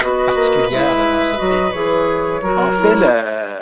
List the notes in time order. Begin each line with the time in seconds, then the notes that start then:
0.00 B3 F#4 B4 D#5
0.35 A#3
0.70 G#3 E4 E5
1.35 F#3 F#4 D#5
1.71 E3 G#4 C#5
2.42 F#3 F#4 A#4
2.77 E4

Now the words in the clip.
particulières dans cette BD. En fait,